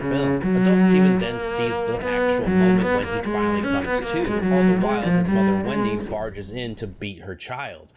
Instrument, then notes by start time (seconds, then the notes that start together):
cello
0.00 C#3
0.43 F#3
1.20 A#3
2.01 B3
2.46 F#3
2.82 B3
3.03 A#3
3.24 G#3
3.63 C#4
3.85 B3
4.02 A#3
4.26 G#3
4.41 F#3
4.82 G#3
5.05 F3
5.27 G3
5.64 G#3